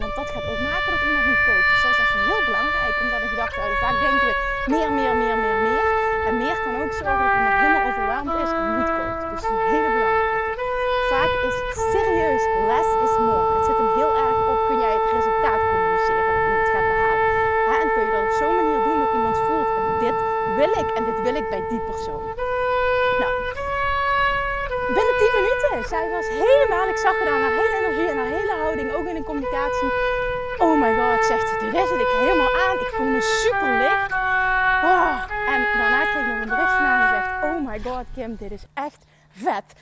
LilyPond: \new Staff \with { instrumentName = "oboe" } { \time 4/4 \tempo 4 = 51 d''2. cis''4 | a'2 g'4 e'4 | a'4 b'4 a'2~ | a'1~ |
a'2. b'4 | cis''4 b'4 a'2~ | a'4 b'4 a'4 b'4 | a'8 g'8 fis'4 gis'4 fis'4 | }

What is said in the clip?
Want dat gaat ook maken dat iemand niet koopt. Dus dat is even heel belangrijk om dat in gedachten te houden. Vaak denken we meer, meer, meer, meer, meer. En meer kan ook zorgen dat iemand helemaal overweldigd is en niet koopt. Dus dat is een hele belangrijke. Vaak is serieus less is more. Het zit hem heel erg op, kun jij het resultaat communiceren dat iemand gaat behalen. En kun je dat op zo'n manier doen dat iemand voelt, en dit wil ik en dit wil ik bij die persoon. Nou, binnen 10 minuten, zij was helemaal, ik zag gedaan haar hele energie en haar hele houding, ook in de communicatie. Oh my god, zegt ze, dit is het, ik helemaal aan, ik voel me super licht. Wow. En daarna kreeg ik nog een bericht van haar. Ze zegt: Oh my god, Kim, dit is echt vet.